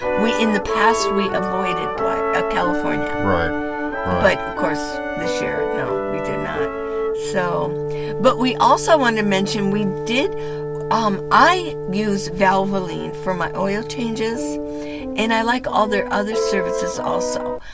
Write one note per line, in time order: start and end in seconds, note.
0.00 0.64 B3
0.00 0.66 D4
0.00 0.33 F#4
0.00 0.63 B4
0.33 0.61 G#4
0.61 0.97 A3
0.61 1.28 E4
0.61 5.18 A4
0.61 1.32 C#5
0.98 1.31 G3
1.28 1.96 F#3
1.28 1.93 F#4
1.28 1.98 D5
1.96 2.62 A3
1.96 2.62 C#4
1.96 2.62 E5
2.62 3.92 D4
2.62 3.90 D4
2.62 3.91 F#5
3.90 4.55 C#4
3.90 4.57 E4
3.90 4.56 G5
4.56 4.89 D4
4.56 6.52 D4
4.56 5.86 F#5
4.89 5.21 C#4
5.21 5.53 B3
5.21 6.51 B4
5.53 5.85 A3
5.85 6.51 G3
5.85 7.15 E5
6.54 7.16 A3
6.54 7.15 C#4
6.54 15.65 A4
7.15 14.34 D3
7.15 16.28 D4
7.15 17.59 F#5
14.34 14.99 D4
15.00 15.65 C4
15.65 16.29 B3
15.65 16.30 B4
16.29 16.93 A3
16.29 16.96 E4
16.29 16.96 C5
16.93 17.58 B3
16.93 17.59 D#4
16.93 17.59 B4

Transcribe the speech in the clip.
We in the past we avoided Blythe, uh, California, Right. Right. but of course this year no, we did not. So, but we also want to mention we did. Um, I use Valvoline for my oil changes, and I like all their other services also.